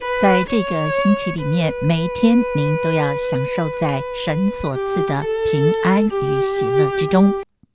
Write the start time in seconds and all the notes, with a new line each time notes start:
0.00 B4
0.47 C#5
1.37 B4
4.72 G4
5.21 A4
6.09 G4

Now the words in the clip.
在这个星期里面，每一天您都要享受在神所赐的平安与喜乐之中。